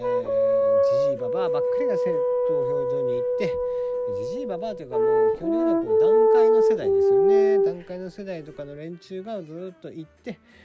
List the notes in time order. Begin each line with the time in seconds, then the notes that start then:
0.00 B4
0.25 C#5
1.18 B4
4.91 A4
5.41 E4
5.86 A4
6.82 G4